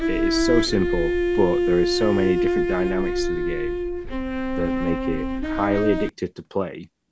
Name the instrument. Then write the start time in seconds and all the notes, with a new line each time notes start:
viola
0.00 E4
0.68 F4
4.09 C4
5.42 D#4